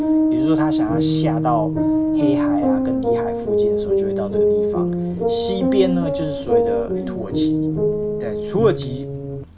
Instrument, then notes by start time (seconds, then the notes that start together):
tuba
0.00 D#4
0.89 D#3
1.75 D#4
2.18 D4
2.62 C4
3.03 A#3
3.45 G#3
3.87 G3
4.31 G#3
4.73 F3
5.20 A#3
5.59 C4
6.01 C#4
6.48 A#3
6.88 F#3
7.31 D#3
7.76 G#3
8.58 C#3